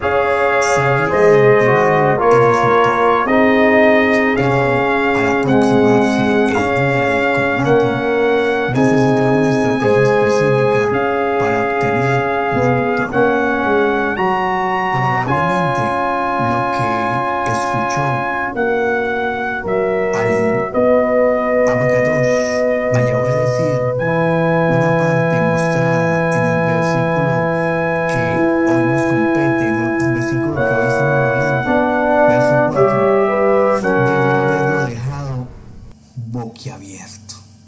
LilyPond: <<
  \new Staff \with { instrumentName = "trumpet" } { \time 4/4 \tempo 4 = 55 f''4 dis''4 cis''4 dis''4 | f''4 fis''4 f''4 fis''4 | gis''2 f''2 | fis''4 ais''4 gis''2~ |
gis''4 fis''4 e''4 dis''4~ | dis''2 gis''2~ | gis''1 | fis''2 e''4 fis''4 | }
  \new Staff \with { instrumentName = "horn" } { \time 4/4 cis''4 c''4 ais'4 gis'4~ | gis'2. ais'4 | gis'4 c''4 cis''2~ | cis''1~ |
cis''2 ais'4 b'4~ | b'1~ | b'1 | cis''4 d''4 cis''8 b'8 ais'4 | }
  \new Staff \with { instrumentName = "trombone" } { \time 4/4 gis'4. fis'8 f'4 dis'4 | cis'4 gis4 cis'2 | dis'4 gis'2. | cis'4 fis'4 f'2~ |
f'4 fis'2.~ | fis'2 e'2~ | e'1~ | e'4 d'4 g'4 cis'4 | }
  \new Staff \with { instrumentName = "tuba" } { \time 4/4 cis'4 gis4 ais4 c'4 | cis'4 c'4 cis'4 ais4 | c'4 gis4 cis'4. b8 | ais8 gis8 fis4 cis'2~ |
cis'4 ais4 fis4 b4~ | b4 b,4 e2~ | e2 e'2 | ais4 b4 g4 fis4 | }
>>